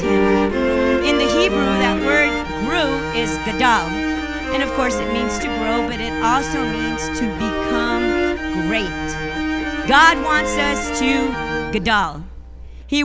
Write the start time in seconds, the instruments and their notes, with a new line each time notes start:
0.00 cello G3, viola D4, violin G4 A#4
0.49 cello A3, viola C4, violin F4 C5
0.99 cello A#3, viola A#3, violin D5
1.47 cello G3, violin G4 D#5
1.73 viola D#4
1.98 cello A#3, violin G#4 F5
2.22 viola D4, violin A#4
2.44 cello D#3, viola D#4, violin G5
3.93 cello D#4
4.19 cello D4
4.43 cello C4, violin C5
4.66 cello A#3
4.90 cello G#3, violin F5
5.42 cello A#3, viola D4, violin A#4
5.89 cello D#3, viola D#4, violin G5
7.38 cello D#4, viola G4, violin D#5
7.86 cello D4, viola F4, violin F5
8.36 cello D#4, viola D#4, violin G5
8.87 cello D#3
9.35 cello D#4
9.62 cello D4
9.84 cello C4, violin C5
10.09 cello A#3
10.31 cello G#3, violin F5
10.82 cello A#3, viola D4, violin A#4
11.31 cello D#3, viola A#3, violin G5